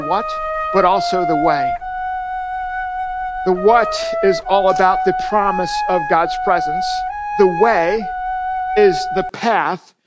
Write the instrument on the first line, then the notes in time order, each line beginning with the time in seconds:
flute
0.00 D#5
0.90 F5
1.78 F#5
3.55 D#5
3.97 E5
4.43 F#5
5.28 G#5
6.20 F#5
7.09 G#5
7.99 F#5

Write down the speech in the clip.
what, but also the way. The what is all about the promise of God's presence. The way is the path,